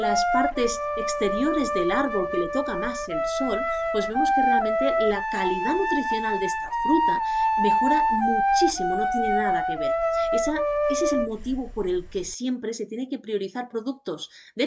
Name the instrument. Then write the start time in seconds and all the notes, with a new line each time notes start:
flute
0.00 F5
0.54 D5
3.08 E5
4.13 G5
4.61 E5
5.14 A5
6.69 A#5
7.19 A5
8.20 G5
8.74 F#5
9.76 E5
10.54 D5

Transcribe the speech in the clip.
las partes exteriores del árbol que le toca más el sol, pues vemos que realmente la calidad nutricional de esta fruta mejora muchísimo, no tiene nada que ver. Esa ese es el motivo por el que siempre se tiene que priorizar productos de